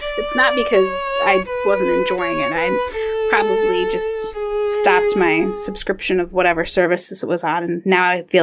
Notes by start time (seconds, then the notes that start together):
0.00 D5
0.72 C#5
1.45 B4
2.18 C#5
2.54 B4
2.92 A4
4.33 G#4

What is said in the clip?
it's not because I wasn't enjoying it. I probably just stopped my subscription of whatever services it was on, and now I feel